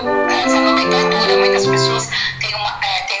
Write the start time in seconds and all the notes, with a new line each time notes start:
0.00 B3 D4 G4 D5
0.24 F4
0.42 C4 E4 E5
0.82 F3 A4 D5
1.14 A3
1.23 G3 B3 G4
1.63 C3 E4 C5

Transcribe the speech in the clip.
nessa nomenclatura. Muitas pessoas têm uma, é, têm